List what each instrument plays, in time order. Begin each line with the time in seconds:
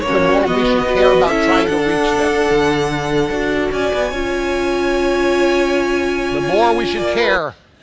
0.00 cello A#3, viola C#4, violin C#5
0.07 violin F#4
0.45 cello B3, viola B3, violin D#5
0.85 viola F#4, violin B4
1.26 cello C#4, viola E4, violin A4 E5
1.66 viola D4, cello D4, violin F#5
2.50 cello D3
3.29 cello D4, viola F#4
3.71 cello C#4, violin D5 G#5
3.93 cello B3
4.10 cello C#4, viola F4, violin C#5
6.96 cello A#3, violin D5
7.18 violin B4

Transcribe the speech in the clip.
the more we should care about trying to reach them. The more we should care